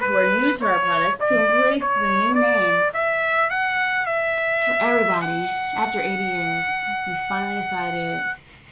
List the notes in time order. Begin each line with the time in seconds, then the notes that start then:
0.00 B4
0.60 C#5
1.20 D5
1.80 C#5
2.34 D5
2.93 E5
3.50 F#5
4.06 E5
5.21 F#5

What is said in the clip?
who are new to our products to embrace the new name. It's for everybody. After 80 years, we finally decided